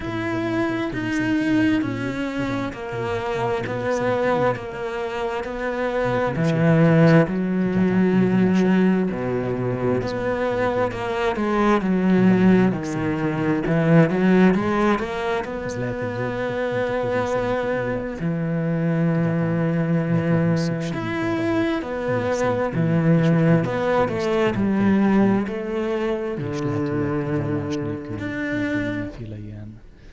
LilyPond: \new Staff \with { instrumentName = "cello" } { \time 4/4 \tempo 4 = 66 e'4 dis'4 cis'4 ais4 | b4 ais4 b4 e4 | fis2 b,4 b4 | ais8 gis8 fis4 dis4 e8 fis8 |
gis8 ais8 b2. | e2. e'4 | b4 e4 b8 a8 g4 | a4 d2 d'4 | }